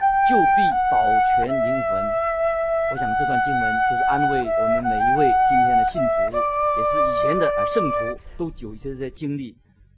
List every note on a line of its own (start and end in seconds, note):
0.00 0.70 G5
0.70 1.44 F#5
1.47 2.95 E5
2.95 4.43 F#5
4.43 4.80 E5
4.82 4.99 F#5
4.99 5.16 G5
5.16 5.90 F#5
5.94 6.31 E5
6.32 8.17 D5